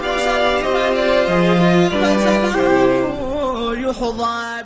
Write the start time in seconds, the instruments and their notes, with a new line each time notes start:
0.00 cello B3, viola G4, violin D5 F5
0.62 cello C4, violin C5 D#5
0.95 violin D5
1.26 cello F3, viola G#4, violin D#5
1.59 viola F4
1.90 cello G3, viola D4, violin B4 D5
2.20 viola D#4
2.40 viola F4
2.51 cello C3, viola E4, violin G4 C5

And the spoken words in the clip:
مسلما فسلامه يحظى